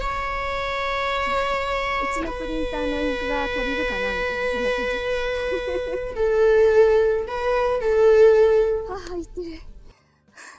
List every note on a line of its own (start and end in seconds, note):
0.00 2.22 C#5
2.26 6.15 B4
6.15 7.26 A4
7.27 7.80 B4
7.80 8.91 A4